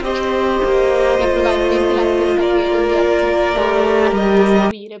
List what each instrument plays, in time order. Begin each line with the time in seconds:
0.00 cello C4, viola G4, violin C5 D#5
0.63 cello A#3
1.18 cello A3, viola F4
2.36 cello A#3, violin A#4 D5
3.55 cello A3, viola G4
4.12 cello G3, violin D#5